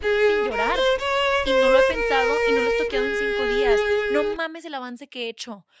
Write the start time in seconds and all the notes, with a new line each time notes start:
0.02 G#4
0.51 A#4
0.74 C5
0.98 C#5
1.45 C5
1.92 A#4
2.91 G#4